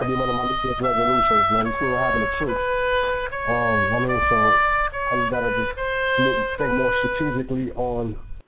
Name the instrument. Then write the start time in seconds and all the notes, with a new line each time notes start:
oboe
0.00 D#5
0.82 E5
1.64 C#5
2.47 B4
3.31 C#5
4.08 D5
4.92 C#5
5.32 B4
5.76 C5
6.58 B4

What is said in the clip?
That could be one of my New Year's resolutions, man. You see what happened to Chinx. Um, I mean, so I just gotta just move, think more strategically on